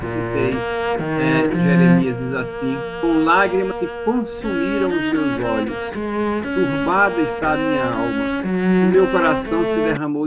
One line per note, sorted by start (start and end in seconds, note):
0.01 0.52 A#2
0.52 0.99 A#3
0.99 1.49 D#3
1.54 2.02 F3
2.02 4.41 A#3
4.42 4.90 C#4
4.90 5.15 D#4
5.15 5.40 C#4
5.42 5.67 C4
5.67 5.92 A#3
5.94 6.43 G#3
6.43 6.92 C#4
6.92 7.42 A#3
7.45 7.93 C4
7.93 8.43 C#4
8.43 8.94 F#3
8.94 9.44 C4
9.45 9.96 A3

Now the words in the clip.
citei, é, Jeremias diz assim: Com lágrimas se consumiram os meus olhos, turbada está a minha alma, o meu coração se derramou